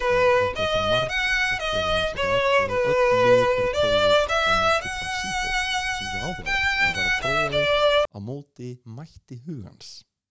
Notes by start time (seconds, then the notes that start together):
0.00 B4
0.55 D#5
1.09 F#5
1.59 D#5
2.16 C#5
2.67 B4
3.73 D5
4.29 E5
4.81 F#5
6.45 G5
6.94 F#5
7.22 E5
7.52 D5